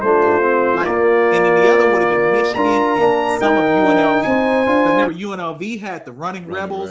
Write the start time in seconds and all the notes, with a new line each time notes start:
0.00 A3 D4 F4 C5
0.41 C4
0.85 A#3 D5
2.54 D4 F4 A#4 A#5
2.97 A#3 D4
3.40 D#4 G5
3.81 D4
4.23 C4 C5 G#5
4.66 D4 F4